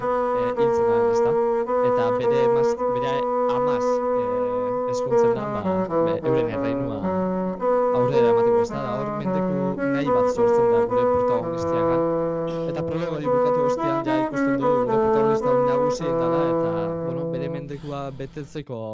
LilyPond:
\new Staff \with { instrumentName = "bassoon" } { \time 4/4 \tempo 4 = 109 b4 ais2 b4 | ais4 b2.~ | b4~ b16 ais8 gis8 fis8 e8 dis8 cis16~ | cis8. fis4 b4 ais4 gis16~ |
gis8. fis4 cis'8 b8 ais4 b16~ | b8. e2.~ e16 | b4 e'8 dis'8 cis'8 b8 a4 | b4 e2. | }